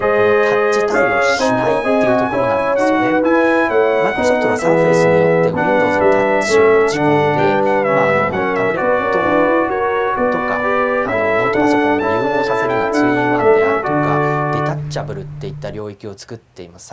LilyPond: <<
  \new Staff \with { instrumentName = "trumpet" } { \time 4/4 \tempo 4 = 130 dis''2 f''4 gis''4~ | gis''2 fis''4 gis''4 | fis''2 e''2 | fis''4 e''2 fis''4 |
g''8 fis''8 e''4 fis''8 e''8 d''4~ | d''4 cis''4 d''2 | e''4 fis''4 a''4. g''8 | fis''4 e''4 d''2 | }
  \new Staff \with { instrumentName = "horn" } { \time 4/4 c''2 cis''4 c''8 cis''8 | dis''4 cis''4. b'4. | cis''4 b'8 a'8 gis'2 | b'2 a'2 |
b'2 ais'4 b'8 ais'8 | b'4 ais'4 b'2 | a'1~ | a'1 | }
  \new Staff \with { instrumentName = "trombone" } { \time 4/4 gis'2. dis'4 | gis'8 fis'8 e'4 fis'4 e'4~ | e'4 dis'4 b2 | d'2 cis'4 d'4~ |
d'4 cis'8 b8 cis'4 fis'4~ | fis'2. g'4 | e'4 d'4 e'8 d'8 e'4~ | e'8 d'4 cis'8 fis'2 | }
  \new Staff \with { instrumentName = "tuba" } { \time 4/4 gis2 cis'4 c'8 ais8 | c'4 cis'4 dis'4 e'4 | a4 b4 e2 | b4 g4 a4 d4 |
g2 fis4 b8 cis'8 | d'8 e'8 fis'4 b2 | cis'4 d'4 cis'2 | d'4 a4 d2 | }
>>